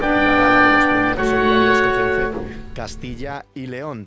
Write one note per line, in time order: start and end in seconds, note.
0.00 1.17 B3
0.00 1.16 D4
0.00 1.15 D5
0.00 1.17 G5
1.16 2.33 A3
1.16 2.31 F#4
1.16 2.32 C#5
1.16 2.32 F#5